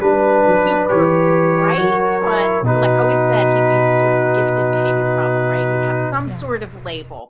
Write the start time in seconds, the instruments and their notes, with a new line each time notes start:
0.00 tuba G3, trombone D4, trumpet B4, horn B4
0.46 tuba F#3
0.89 tuba E3, trombone G4, trumpet C#5
1.76 tuba F#3, trombone F#4, horn A#4
2.25 trombone E4
2.61 tuba B2, trombone D#4, horn F#4, trumpet B4